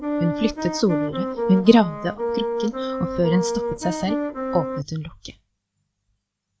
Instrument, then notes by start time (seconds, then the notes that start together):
bassoon
0.00 D4
0.56 D#4
0.87 D4
1.11 C4
1.35 A#3
1.63 G#3
2.16 A#3
2.72 C4
3.22 A#3
3.80 D#4
4.06 D4
4.33 C4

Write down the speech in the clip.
hun flyttet soluret, hun gravde opp krukken, og før hun stoppet seg selv, åpnet hun lukket.